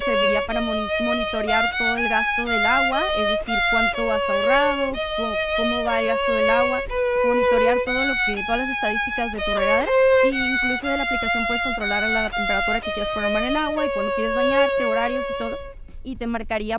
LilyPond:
\new Staff \with { instrumentName = "violin" } { \time 4/4 \tempo 4 = 122 cis''4 dis''2 f''8 fis''8 | gis''4 f''4 dis''4 f''4 | cis''2 dis''2 | cis''2 b'2 |
fis''4 gis''2 dis''8 cis''8 | c''4 fis''4 f''2 | fis''4 f''4 dis''2 | cis''1 | }